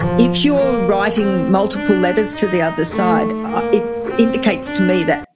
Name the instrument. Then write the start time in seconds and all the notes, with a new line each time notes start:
double bass
0.00 F3
0.59 A#3
1.18 C4
1.74 D4
2.32 D#4
2.92 A3
3.48 A#3
4.09 C4
4.65 D4